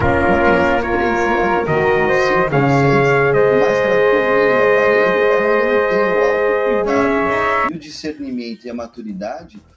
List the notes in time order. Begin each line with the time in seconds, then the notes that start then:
0.00 A#3 C#4 F4 A#4
0.81 F4 A#4 C#5
1.65 D#3 F#4 D#5
2.08 C5
2.50 C#3 G#4 C#5 F5
3.33 G#3 C5 D#5
6.85 C#4 C#5 E5
7.29 D#4